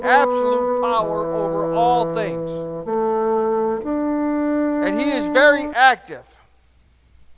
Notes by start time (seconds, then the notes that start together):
0.00 B3
0.98 E3
2.85 A3
3.83 D4